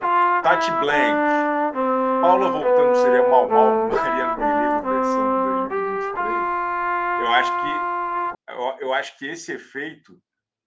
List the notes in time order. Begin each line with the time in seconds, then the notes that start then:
0.02 F4
0.43 E4
0.90 D4
1.73 C4
2.61 B3
3.48 A3
3.94 E4
4.40 D4
4.83 C4
5.70 G4
6.15 F4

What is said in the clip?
Tati Blank. Paula voltando seria mal mal Maria Melilo versão 2023. Eu acho que eu, eu acho que esse efeito